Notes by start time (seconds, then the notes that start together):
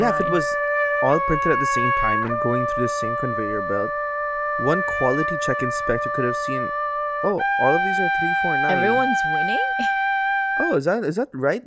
0.00 D5
1.11 C#5
2.28 D5
7.38 G5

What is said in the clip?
Yeah, if it was all printed at the same time and going through the same conveyor belt, one quality check inspector could have seen, oh, all of these are 349. everyone's winning. Oh, is that is that right?